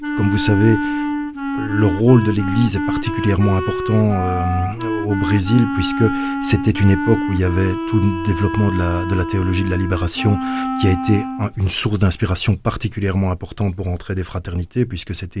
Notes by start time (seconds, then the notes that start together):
0.00 D4
1.34 C#4
1.67 D4
2.04 E4
2.35 C#4
2.72 D4
3.02 E4
3.37 F#4
4.06 B3
4.76 E4
5.07 D4
5.42 C#4
6.72 D4
7.41 E4
10.15 C4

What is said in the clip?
Comme vous savez, le rôle de l'Église est particulièrement important euh, au Brésil puisque c'était une époque où il y avait tout le développement de la, de la théologie de la libération qui a été un- une source d'inspiration particulièrement importante pour entrer des fraternités puisque c'était